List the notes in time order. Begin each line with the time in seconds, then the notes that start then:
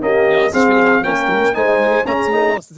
0.00 A#3 C#4 G4 D#5
0.51 C4 G#4 F5
1.02 A#3 C#4 A#4 G5
1.53 G#3 D#4 C5 G#5
2.05 C#4 G#4 A#5
2.31 D#4